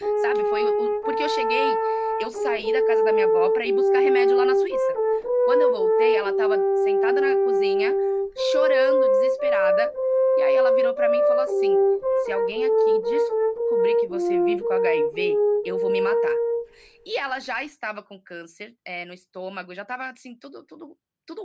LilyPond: \new Staff \with { instrumentName = "horn" } { \time 4/4 \tempo 4 = 115 gis'2 a'2~ | a'8 gis'8 a'2 g'4~ | g'4 c''8 a'8 b'4 a'4 | g'1 |
c''2 d''4 c''4~ | c''4 d''4 g'4 c''8 ais'8 | a'4 ais'8 a'8 ais'4 f'4 | ais'4 gis'4 ais'2 | }